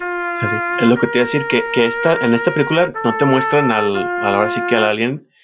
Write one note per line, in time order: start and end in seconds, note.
0.00 0.94 F4
0.96 2.92 A#4
2.94 3.93 A4
3.93 4.92 F4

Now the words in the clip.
es lo que te iba a decir, que, que esta, en esta película no te muestran al, a la hora sí que al alien